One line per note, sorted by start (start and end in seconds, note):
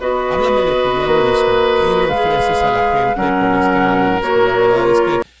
0.00 1.05 B3
0.00 2.11 F#4
0.00 3.16 B4
0.00 2.09 D#5
1.05 2.08 A#3
2.08 3.13 G#3
2.08 3.15 G#4
2.08 3.14 F5
3.14 4.21 F#3
3.14 4.20 C#4
3.14 5.22 A#4
3.14 4.19 F#5
4.21 5.22 A#3
4.21 4.73 F#4
4.21 5.22 C#5
4.73 5.22 F4